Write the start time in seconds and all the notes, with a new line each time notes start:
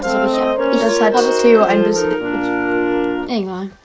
0.00 A3 C4 C5 F5
0.30 D#5
0.56 A#3 C#4 C#5
0.84 F4 A#4
1.10 D#3 F#4 C5
1.65 F3 F4 A4
1.93 D#4 A#4
2.18 A#2 D4 F4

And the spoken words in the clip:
das habe ich ja. Ich Das hat Theo ein bisschen. Ups, Egal.